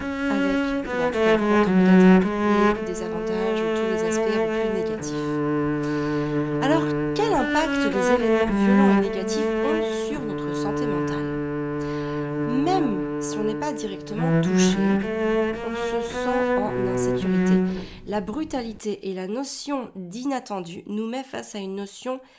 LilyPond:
\new Staff \with { instrumentName = "cello" } { \time 4/4 \tempo 4 = 108 cis'4. b8 a8 gis8 fis4 | gis4 a2.~ | a4 d2.~ | d4~ d16 d'8 cis'8 b8 a8 g8.~ |
g16 a2 d4.~ d16~ | d1~ | d4. e8 fis8 g8 a4 | ais4 b4 b,4 fis4 | }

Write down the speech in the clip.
avec, ou en tout cas contre peut-être, les désavantages ou tous les aspects un peu plus négatifs. Alors, quel impact les événements violents et négatifs ont sur notre santé mentale? Même si on n'est pas directement touché, on se sent en insécurité. La brutalité et la notion d'inattendu nous met face à une notion